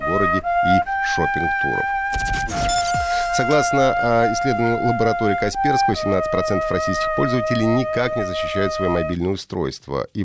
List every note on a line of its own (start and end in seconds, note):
0.00 0.41 D#5
0.42 0.84 F5
0.85 2.49 G5
2.49 5.52 F5
5.52 5.93 G5
5.93 9.14 D#5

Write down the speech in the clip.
городе и шопинг-туров. Согласно а, исследованию лаборатории Касперского, 17% российских пользователей никак не защищают свои мобильные устройства, и